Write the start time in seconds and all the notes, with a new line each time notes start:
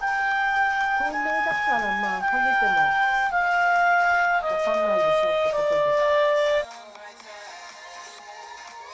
0.00 G5
1.11 G#5
2.20 G5
3.31 F5
4.41 D#5
5.52 D5